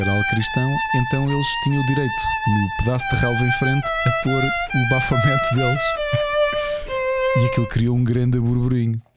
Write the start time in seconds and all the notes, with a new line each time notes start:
0.00 G5
0.39 A5
1.28 A#5
1.70 A5
2.98 G5
3.82 E5
4.26 F5
4.69 G5
5.11 E5
5.57 F5
5.75 E5
5.96 D5
6.87 C5